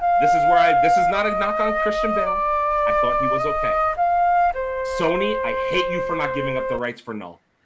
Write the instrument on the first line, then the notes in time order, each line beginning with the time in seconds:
flute
0.00 F5
1.12 D#5
2.25 D5
3.38 D#5
3.96 F5
4.53 C5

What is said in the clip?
This is where I this is not a knock on Christian Bale. I thought he was okay. Sony, I hate you for not giving up the rights for Knull.